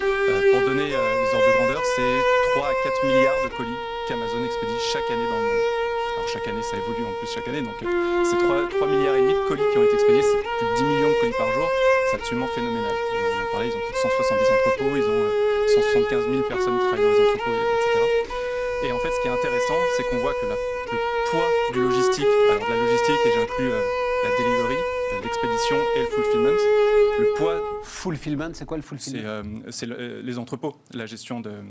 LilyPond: \new Staff \with { instrumentName = "violin" } { \time 4/4 \tempo 4 = 69 g'4 c''4 b'4 c''4 | ais'1~ | ais'4 f'4 g'4 gis'4 | ais'4 c''4 ais'2 |
c''4 gis'2 fis'8 gis'8 | ais'4 b'2. | ais'4 fis'8 gis'8 ais'4 b'4~ | b'4 ais'4 gis'2 | }